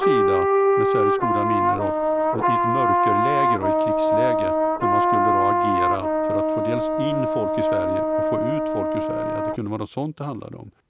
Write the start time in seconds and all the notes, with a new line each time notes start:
0.00 G4
1.19 F4
1.77 D#4
2.41 F4
3.60 D#4
4.80 F4
5.99 D#4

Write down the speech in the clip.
sida med Sveriges goda minne då, i ett mörkerläge, då, i ett krigsläge, hur man skulle då agera för att få dels in folk i Sverige och få ut folk ur Sverige. Att det kunde vara något sånt det handlade om.